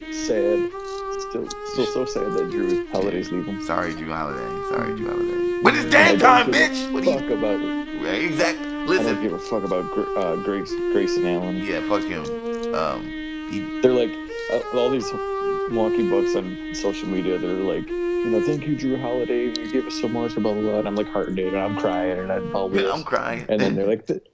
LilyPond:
\new Staff \with { instrumentName = "viola" } { \time 4/4 \tempo 4 = 84 dis'8 f'8 g'4 gis'4 g'8 f'8 | dis'2 g'4 f'4 | dis'8 d'8 c'4 d'4 dis'4 | d'4 g'2 f'4 |
dis'4 ais4 dis'2 | ais'8 gis'8 g'4 f'4 dis'4~ | dis'4 f'4 dis'2~ | dis'2 d'4 ais4 | }